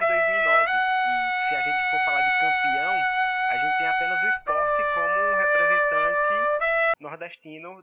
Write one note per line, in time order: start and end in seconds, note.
0.00 0.66 E5
0.66 4.41 F#5
4.46 6.60 D5
6.60 6.94 E5